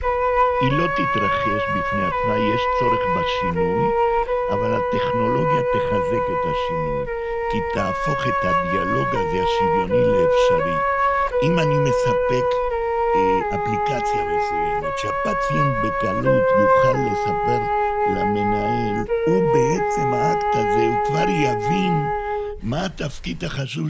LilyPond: \new Staff \with { instrumentName = "flute" } { \time 4/4 \tempo 4 = 85 b'4 cis''2 b'4~ | b'4 ais'4 b'2~ | b'2 ais'4 cis''4~ | cis''4 ais'4 b'4 cis''4 |
b'2 ais'4 gis'4~ | gis'4 cis''2 c''4 | gis'2. ais'4 | gis'1 | }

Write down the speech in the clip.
היא לא תתרחש בפני עצמה, יש צורך בשינוי, אבל הטכנולוגיה תחזק את השינוי, כי תהפוך את הדיאלוג הזה השוויוני לאפשרי. אם אני מספק אה, אפליקציה מסוימת, שהפציינט בקלות יוכל לספר למנהל, הוא בעצם האקט הזה, הוא כבר יבין מה התפקיד החשוב